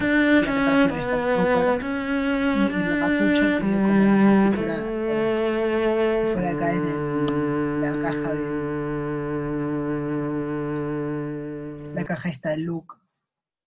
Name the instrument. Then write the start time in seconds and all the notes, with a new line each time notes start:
cello
0.00 D4
0.45 C#4
0.89 B3
1.81 C#4
2.70 D4
3.61 G3
4.55 A3
6.37 D3